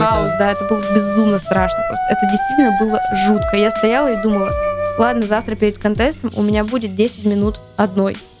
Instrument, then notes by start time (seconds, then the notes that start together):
flute
0.00 E5
0.46 D5
1.44 E5
1.92 F#5
2.37 G5
2.87 F#5
3.33 E5
4.28 D5